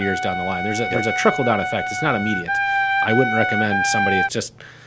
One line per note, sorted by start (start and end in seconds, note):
0.00 2.45 F#5
2.46 3.07 G5
3.07 3.68 F#5
3.69 4.29 G5